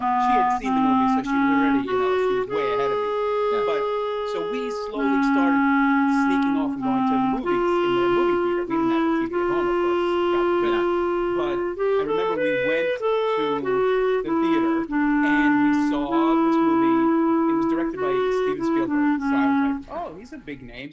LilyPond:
\new Staff \with { instrumentName = "clarinet" } { \time 4/4 \tempo 4 = 97 b4 c'4 cis'4 fis'4 | gis'1 | cis'2. c'4 | f'2 e'4 f'4~ |
f'2. g'8 a'8 | b'4 a'4 fis'4 e'4 | d'2 e'2~ | e'4 fis'4 e'8 d'8 cis'4 | }